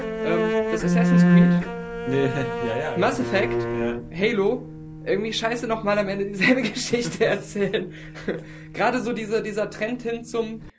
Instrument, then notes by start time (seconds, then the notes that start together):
cello
0.00 A3
0.83 F3
1.63 A#3
3.19 A#2
3.98 D#3